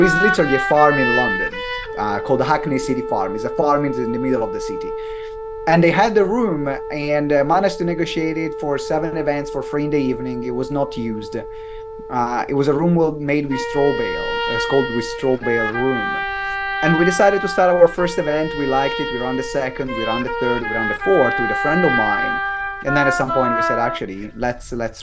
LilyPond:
\new Staff \with { instrumentName = "oboe" } { \time 4/4 \tempo 4 = 80 fis'8 g'8 a'4 b'8 a'4.~ | a'1~ | a'1~ | a'1~ |
a'2 ais'2~ | ais'8 gis'8 g'2. | ais'2~ ais'8 c''8 ais'8 gis'8 | g'2~ g'8 f'8 e'4 | }